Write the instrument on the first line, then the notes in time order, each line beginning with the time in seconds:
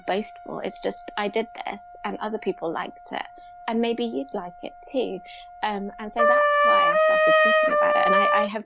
trumpet
0.00 F5
6.17 D5
6.92 D#5
7.69 D5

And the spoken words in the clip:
boastful. It's just, I did this and other people liked it and maybe you'd like it too. Um, and so that's why I started talking about it. And I, I, have